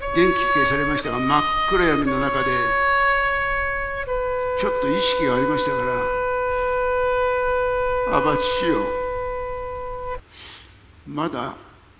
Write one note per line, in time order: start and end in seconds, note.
0.00 1.02 C#5
1.04 2.05 D#5
2.05 4.07 C#5
4.07 10.17 B4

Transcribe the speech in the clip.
電気消されましたが真っ暗闇の中でちょっと意識がありましたから「あば父よまだ